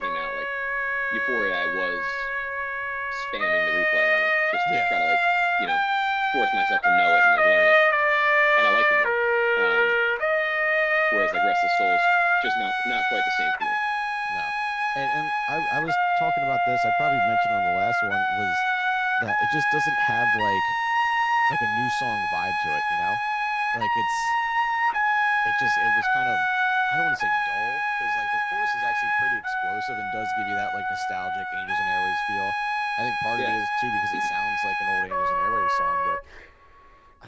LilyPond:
\new Staff \with { instrumentName = "trumpet" } { \time 4/4 \tempo 4 = 53 cis''2. dis''4 | f''4 g''4 f''8 dis''8 d''4 | ais'4 dis''4 f''4 fis''4 | gis''2 f''2 |
fis''4 gis''4 ais''4 gis''4~ | gis''4 ais''4 gis''4 fis''4 | gis''2 fis''2 | gis''2. cis''4 | }